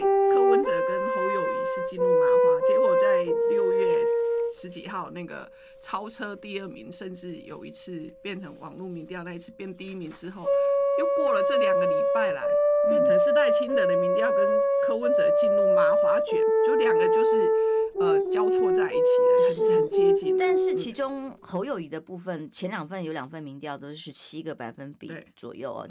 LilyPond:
\new Staff \with { instrumentName = "horn" } { \time 4/4 \tempo 4 = 92 g'4 c''2 b'4 | c''4 ais'2 c''4~ | c''1~ | c''1 |
cis''2. d''4~ | d''4 cis''2 d''4~ | d''4 a'2~ a'8 g'8 | fis'4 b'4 a'8 g'8 fis'4 | }